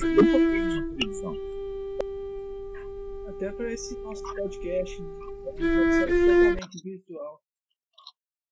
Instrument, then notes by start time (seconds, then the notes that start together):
viola
0.02 E4
0.95 G4
5.60 E4
6.08 F4